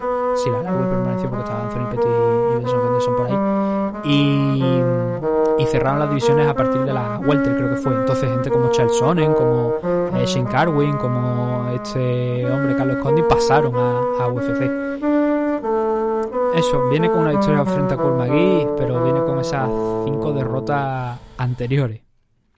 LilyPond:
\new Staff \with { instrumentName = "bassoon" } { \time 4/4 \tempo 4 = 92 b4 fis4 gis4 ais4 | b4 g4 gis4 f4 | dis4 gis8 ais8 c'8 gis8 cis'4 | c'4 ais4 dis4 f8 fis8 |
gis2. cis'4 | ais4 b4 cis'4 d'4 | a4 b4 a8 g8 fis8 e8 | d4 e4 a,2 | }